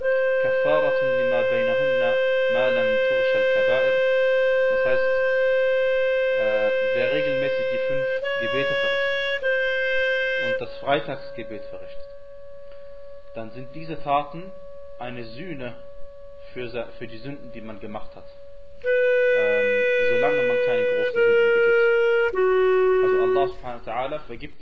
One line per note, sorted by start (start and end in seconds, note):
0.00 8.22 C5
8.22 9.40 C#5
9.41 10.58 C5
10.58 18.82 C#5
18.82 21.13 B4
21.13 22.31 A#4
22.32 23.50 F#4